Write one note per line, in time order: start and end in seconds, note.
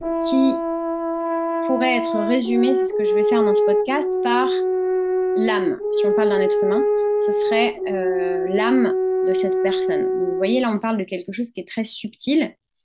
0.01 2.43 E4
2.44 2.89 F#4
2.89 3.86 G#4
3.87 5.78 F#4
5.78 7.72 G#4
7.76 10.66 F#4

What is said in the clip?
qui pourrait être résumé, c'est ce que je vais faire dans ce podcast, par l'âme. Si on parle d'un être humain, ce serait l'âme de cette personne. Vous voyez, là, on parle de quelque chose qui est très subtil.